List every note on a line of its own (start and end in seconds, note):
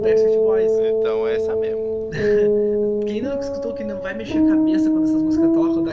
0.00 2.14 A3
2.16 3.21 G#3
3.21 4.29 C#4
4.30 5.35 D#4
5.35 5.89 E4